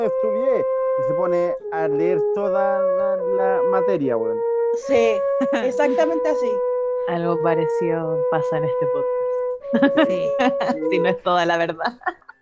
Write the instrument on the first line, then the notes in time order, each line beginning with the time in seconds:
horn
0.00 C5
1.60 G#4
2.40 C#5
3.18 B4
4.02 A#4
4.81 C#5
5.62 B4
7.21 A#4
8.00 B4
9.60 C#5
10.80 B4